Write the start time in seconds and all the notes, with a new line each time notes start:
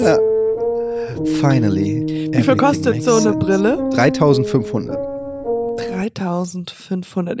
0.00 A3
0.56 A#3
1.15 D#3
3.13 D#4
3.75 C4
4.26 G#3
4.88 C#4
5.44 A#3